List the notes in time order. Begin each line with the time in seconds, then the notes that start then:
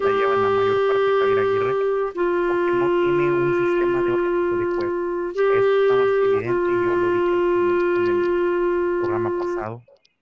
0.00 G4
2.14 F4
5.34 G4
6.44 F4